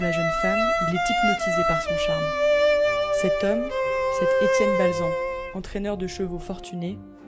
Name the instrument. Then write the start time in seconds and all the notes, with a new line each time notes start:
violin
0.00 E5
0.93 F5
1.39 E5
1.85 D5
3.69 C5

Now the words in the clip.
la jeune femme, il est hypnotisé par son charme. Cet homme, c'est Étienne Balzan, entraîneur de chevaux fortuné,